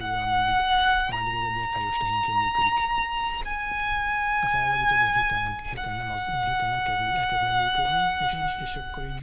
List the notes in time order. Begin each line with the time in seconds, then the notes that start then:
0.00 F#5
1.11 A#5
3.45 G#5
5.76 F#5